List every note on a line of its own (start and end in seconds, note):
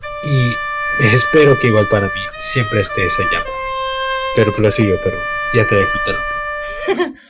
0.02 2.31 D5
2.31 2.88 D#5
2.88 3.45 D5
3.45 4.60 C5
4.64 6.91 D5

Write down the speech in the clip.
y espero que igual para mí siempre esté esa llama. Pero prosigo, pero ya te dejo interrumpir.